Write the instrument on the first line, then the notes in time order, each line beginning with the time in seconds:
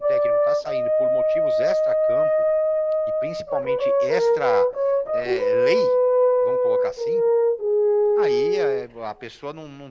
horn
0.00 D5
0.64 D#5
3.47 C#5
3.64 B4
3.78 C#5
4.09 A#4
4.41 B4
4.73 C#5
5.06 D#5
5.25 F#4
5.38 B4
6.97 A#4
7.59 G#4